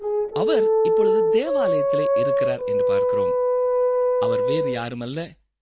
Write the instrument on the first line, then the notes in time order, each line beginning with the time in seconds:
horn
0.00 G#4
0.31 A4
1.44 C#5
2.57 B4